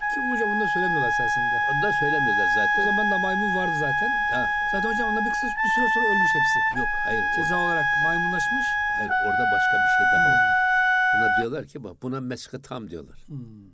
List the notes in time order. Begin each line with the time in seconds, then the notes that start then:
0.00 G#5
5.56 A5
6.74 G#5
9.08 F#5